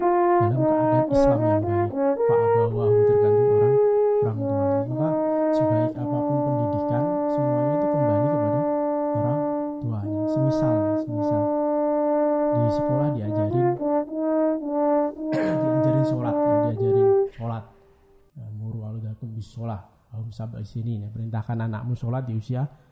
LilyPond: \new Staff \with { instrumentName = "horn" } { \time 4/4 \tempo 4 = 111 f'4 dis'4 cis'8 dis'8 f'8 cis'8 | ais'4 gis'2. | cis'4 dis'2 d'4~ | d'1~ |
d'2~ d'8 dis'4.~ | dis'8 d'2.~ d'8~ | d'8 dis'8 f'8 d'8 dis'4 d'4 | dis'2 d'4 g'4 | }